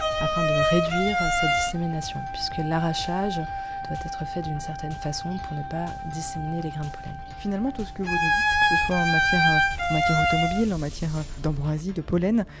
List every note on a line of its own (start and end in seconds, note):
0.00 0.87 D#5
0.90 1.73 F5
1.73 8.03 G5
8.06 8.90 G#5
8.90 9.77 G5
9.78 10.65 F5